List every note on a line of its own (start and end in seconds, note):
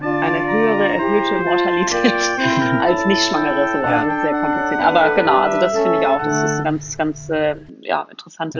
0.00 0.95 D4
0.00 0.96 F4
0.00 0.96 D5
0.00 0.46 A5
0.46 1.41 A#5
0.96 1.40 E4
0.96 1.45 G4
0.96 1.90 C5
1.40 1.88 F4
1.40 2.37 F4
1.40 1.91 A5
1.90 2.36 A#3
1.90 2.37 D5
1.90 2.84 G5
2.36 2.84 C4
2.36 3.79 E4
2.36 2.60 C5
2.60 2.84 A#4
2.84 3.83 C#4
2.84 4.77 A4
2.84 3.32 A5
3.34 3.81 G5
3.79 5.70 D4
3.79 4.52 D4
3.79 4.05 F#5
4.06 4.29 G5
4.31 5.23 F#5
4.52 4.75 C#4
4.77 5.00 B3
4.77 5.73 B4
5.00 5.24 A3
5.23 5.71 G3
5.23 6.17 E5
5.70 6.19 A3
5.70 6.18 C#4
5.70 6.70 A4
6.17 6.69 D3
6.17 6.68 A3
6.17 6.65 F#5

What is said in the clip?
eine höhere erhöhte Mortalität als Nicht-Schwangere, so, ja. also sehr kompliziert. Aber genau, also das finde ich auch, das ist eine ganz, ganz äh, ja, interessante